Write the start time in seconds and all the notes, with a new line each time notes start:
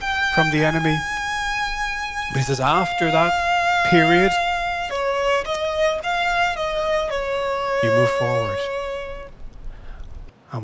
0.00 G5
0.57 G#5
2.73 F5
4.90 C#5
5.45 D#5
6.03 F5
6.56 D#5
7.10 C#5